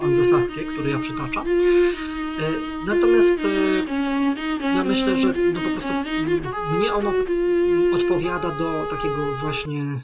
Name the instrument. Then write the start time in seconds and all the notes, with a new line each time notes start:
viola
0.01 F4
0.48 D#4
1.45 F4
1.93 D#4
2.90 F4
3.37 D#4
3.87 C#4
4.36 D#4
4.59 C#4
4.83 C4
5.34 F4
5.54 D#4
5.81 C#4
6.05 D#4
6.27 F4
6.44 F#4
6.52 G#4
7.01 F#4
7.26 F4
8.23 G#4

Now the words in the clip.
anglosaskie, które ja przytaczam. E, natomiast e, ja myślę, że no po prostu mm, mnie ono odpowiada do takiego właśnie